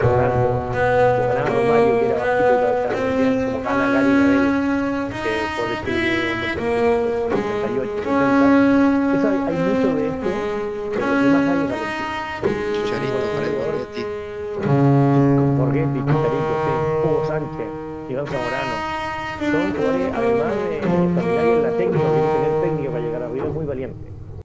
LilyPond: \new Staff \with { instrumentName = "double bass" } { \time 4/4 \tempo 4 = 82 b,4 b4 ais4 b4 | c'4 cis'2 dis'4 | e'4 ais4 gis4 cis'4~ | cis'4 c'4 gis4 cis'4 |
dis'4 gis2. | cis2 dis2~ | dis4 dis'4. d'8 c'8 ais8 | gis8 f8 ais4 dis2 | }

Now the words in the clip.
Ronaldo, como ganaba Romario, que era bajito y cabeceaba muy bien, como gana Gary Medel, que es el jugador de Chile que mide un metro 68, 70. Eso hay, hay mucho de esto, pero lo que más hay es valentía. Chicharito, Jared Borghetti. Borghetti, Chicharito, sí. Hugo Sánchez, Iván Zamorano. Son jugadores, además de extraordinarios en la técnica, porque hay que tener técnica para llegar arriba, muy valiente.